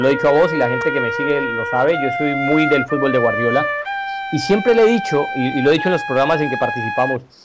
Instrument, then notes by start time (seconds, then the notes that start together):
trumpet
0.00 A#4
1.91 F5
2.88 D5
3.85 G5
5.76 G#5